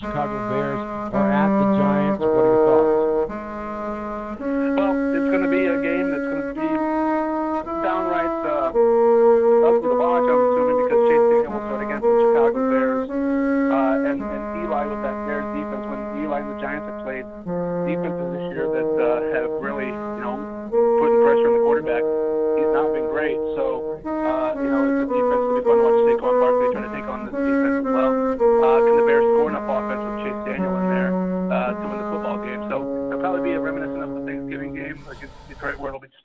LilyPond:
\new Staff \with { instrumentName = "bassoon" } { \time 4/4 \tempo 4 = 55 gis4 g4 dis4 gis4 | cis'2 dis'4 e'4 | ais4 b4 ais8 gis8 ais8 c'8 | cis'4 gis2. |
f4 dis4 gis4 ais4 | dis2 dis'8 cis'8 b8 ais8 | b8 gis8 cis'8 c'8 ais4 gis4 | fis4 gis4 cis2 | }